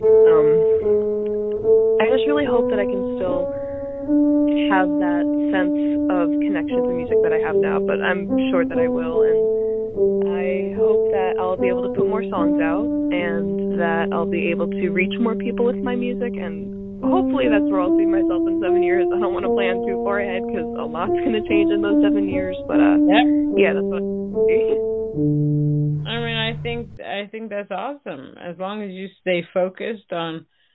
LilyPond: \new Staff \with { instrumentName = "tuba" } { \time 4/4 \tempo 4 = 74 a4 gis4 a4 b4 | cis'4 d'2.~ | d'16 b8 a8 g4 c'8 b8 a8.~ | a16 g4 a4 b8 g8 d'8.~ |
d'16 g2.~ g8.~ | g4 c'8 d'8 e'4 f'4 | ais2 f'8 e'8 d'8 cis'8 | d'4 g4 a4 d4 | }